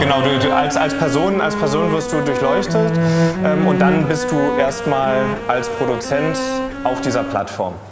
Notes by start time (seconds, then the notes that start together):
0.00 C4
0.66 C#4
1.31 G#3
1.98 B3
2.67 E3
3.34 F#3
4.01 B3
4.69 A#3
5.04 G#3
5.37 A#3
6.03 C4
6.72 C#4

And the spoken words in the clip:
genau. Du, du, als, als, Person, als Person wirst du durchleuchtet ähm, und dann bist du erstmal als Produzent auf dieser Plattform.